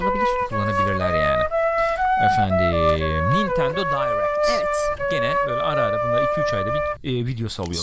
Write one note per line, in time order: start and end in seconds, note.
0.00 0.49 B4
0.50 0.99 C#5
0.99 1.48 D#5
1.49 1.96 E5
1.96 2.46 F#5
2.49 2.71 E5
2.71 2.96 D5
2.99 3.47 C#5
3.47 3.72 B4
3.72 3.96 C#5
3.96 4.96 D5
4.98 5.47 C#5
5.47 6.95 D5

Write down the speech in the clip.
Olabilir. Kullanabilirler yani. Efendim Nintendo Direct. Evet. Gene böyle ara ara bunlar 2-3 ayda bir e, video salıyorlar.